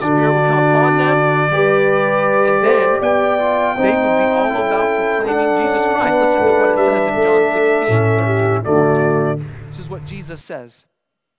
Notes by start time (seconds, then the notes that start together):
0.00 D3 D4 F#4 D5
1.50 G3 G4 B4
2.61 A3 C5
2.99 B3 D5 G5
3.39 F4
3.76 C4 D#4 C5
4.48 C#4 E4 A4
5.26 D4 F#5
5.60 C#4
6.00 B3 B4
6.39 A3
6.76 G3 E5
7.14 A3 A4
7.88 A2 C#4
8.24 G4
8.62 D3 A3 F#4 D5